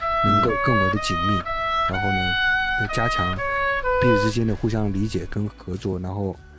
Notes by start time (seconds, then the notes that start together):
0.00 E5
0.48 C#5
0.95 D#5
1.44 E5
1.92 F#5
2.88 D#5
3.37 C#5
3.83 B4